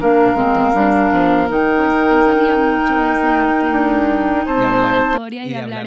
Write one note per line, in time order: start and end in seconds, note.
0.00 0.33 A#3
0.00 0.36 D4
0.00 4.45 A#4
0.00 1.49 F5
0.33 0.71 G#3
0.33 0.73 C4
0.73 1.11 G3
0.73 1.47 D4
1.11 1.48 F3
1.48 2.95 D#3
1.48 5.18 D#4
1.48 4.46 G5
2.95 3.69 D#4
3.71 4.45 D4
4.45 5.18 C4
4.45 5.18 C5
4.45 5.18 A5